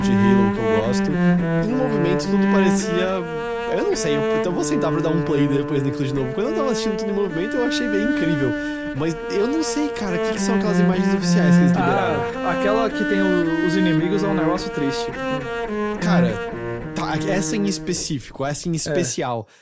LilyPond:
\new Staff \with { instrumentName = "cello" } { \time 4/4 \tempo 4 = 107 g4 a8 g8 f8 e8 d4 | g4 a8 ais4. a4 | d2. a4~ | a4 d'2. |
ais2 a8 g8 f8 g8 | f4 ais4 c'4 d'4 | dis'4 dis4 ais4 c'8 ais8 | gis8 f8 ais8 ais,8 dis2 | }